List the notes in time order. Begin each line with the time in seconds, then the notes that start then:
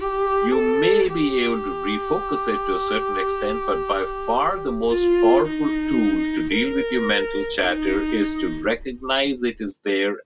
0.00 G4
0.51 A4
1.08 G4
4.91 F4
5.45 D#4
6.51 A#4
7.62 D#4